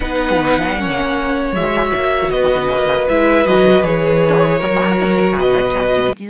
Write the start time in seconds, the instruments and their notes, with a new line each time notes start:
0.00 cello B3, viola D#4, violin B4 F#5
0.74 cello A#3, viola C#4, violin C#5
1.53 cello G#3, viola F#4, violin E5
1.95 cello A#3
2.30 cello B3, violin B4 D#5
2.69 cello A#3
3.08 cello G#3, viola E4, violin E5
3.45 cello F#3, viola F#4, violin D#5
3.83 cello E3, viola G#4, violin C#5
4.58 cello F#3, viola F#4, violin A#4
5.36 cello B2, violin B4 D#5